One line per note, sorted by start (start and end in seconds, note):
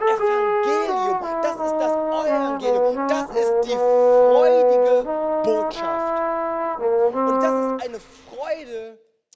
0.00 0.17 A4
0.19 0.87 G#4
0.87 1.22 F#4
1.22 1.56 E4
1.56 2.26 D#4
2.26 2.60 C#4
2.60 2.93 B3
2.93 3.28 C#4
3.31 3.65 A#3
3.65 5.04 B3
5.04 5.73 D#4
5.74 6.78 E4
6.78 7.12 A#3
7.12 7.81 C4